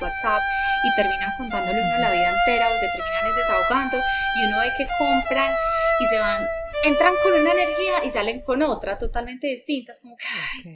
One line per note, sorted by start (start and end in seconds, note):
0.00 1.49 G5
1.49 2.99 F5
2.99 3.74 E5
3.75 4.87 G5
4.88 5.24 F5
5.24 6.73 E5
6.73 8.23 D5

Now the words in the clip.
WhatsApp y terminan contándole uno la vida entera o se terminan desahogando y uno ve que compran y se van entran con una energía y salen con otra totalmente distintas, como que,